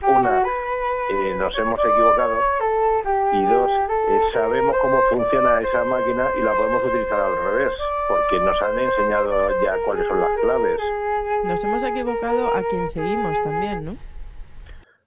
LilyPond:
\new Staff \with { instrumentName = "flute" } { \time 4/4 \tempo 4 = 139 g'8 fis'8 b'2~ b'8 cis''8 | d''4 cis''4 a'4 g'4~ | g'4 a'4 ais'4 c''4 | d''4 c''2.~ |
c''2 d''2 | c''4. d''8 c''8 ais'8 gis'4 | ais'4 gis'2. | ais'2 gis'2 | }